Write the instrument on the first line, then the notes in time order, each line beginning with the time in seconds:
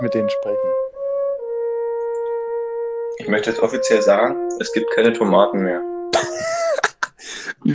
horn
0.00 C#5
0.43 C5
0.93 C#5
1.38 A#4
3.21 G#4
3.45 A#4
3.69 C5
4.15 F4
4.64 A#4
5.06 F4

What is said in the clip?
mit denen sprechen. Ich möchte jetzt offiziell sagen, es gibt keine Tomaten mehr. Wie